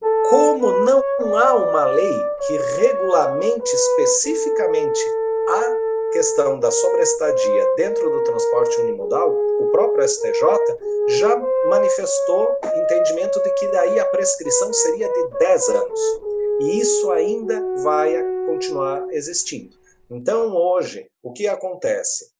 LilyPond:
\new Staff \with { instrumentName = "horn" } { \time 4/4 \tempo 4 = 100 a'4 b'8 cis''8 d''2 | cis''2 b'4 a'4~ | a'2. ais'4 | c''4 ais'2 gis'4~ |
gis'4 ais'4 gis'4 c''4 | cis''4 dis''4 cis''2 | b'8 ais'8 b'8 cis''8 b'8 a'8 gis'4~ | gis'4 fis'2. | }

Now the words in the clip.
como não há uma lei que regulamente especificamente a questão da sobrestadia dentro do transporte unimodal, o próprio STJ já manifestou entendimento de que daí a prescrição seria de 10 anos. E isso ainda vai continuar existindo. Então, hoje, o que acontece?